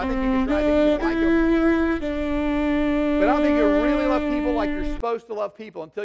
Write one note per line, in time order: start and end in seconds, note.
0.00 0.48 C4
0.48 0.98 D4
1.00 2.00 E4
2.00 5.00 D4